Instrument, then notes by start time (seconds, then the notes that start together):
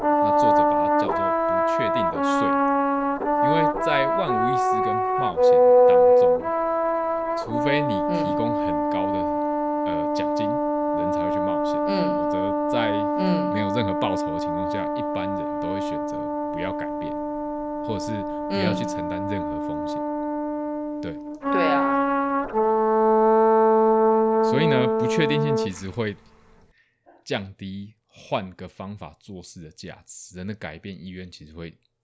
trombone
0.00 D4
1.12 E4
2.13 C#4
3.21 D4
3.76 E4
4.26 F#4
5.33 B3
6.39 E4
7.49 D4
21.41 C#4
22.49 A3